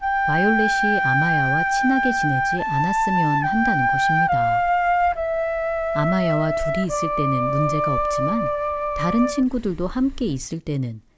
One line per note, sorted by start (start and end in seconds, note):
0.00 2.57 G5
2.57 3.43 A5
3.43 4.28 G5
4.28 5.14 F5
5.15 6.86 E5
6.88 9.45 D5